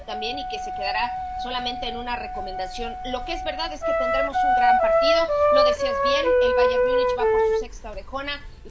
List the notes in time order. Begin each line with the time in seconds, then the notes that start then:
0.00 F#5
3.81 E5
4.32 F#5
4.79 E5
5.27 D5
5.77 C#5
6.23 B4
7.18 A4